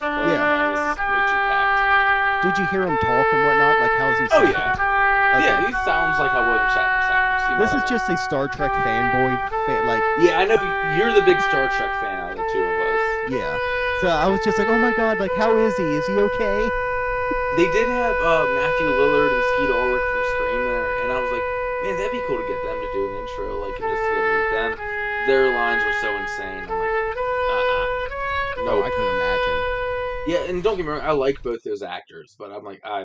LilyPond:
\new Staff \with { instrumentName = "oboe" } { \time 4/4 \tempo 4 = 63 d'4 g'2 a'4~ | a'8 g'16 fis'16 g'4 fis'2~ | fis'4 g'4 a'4 g'4~ | g'4 a'4 b'4 a'4 |
b'1~ | b'1~ | b'4 a'4 gis'2 | a'8 b'4 cis''8 b'2 | }